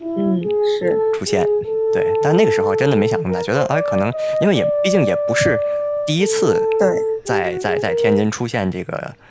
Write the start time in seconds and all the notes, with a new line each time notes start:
0.00 E4
0.41 G#4
0.80 A4
1.25 G#4
1.63 A4
3.27 A#4
3.51 C5
3.69 D5
4.11 D#5
4.53 D5
6.19 A4
7.25 G4
7.44 F#4
7.64 G#4
7.85 A#4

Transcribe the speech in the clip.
嗯是，出现。对，但那个时候真的没想那么大，觉得哎，可能因为也毕竟也不是第一次对，在在在天津出现这个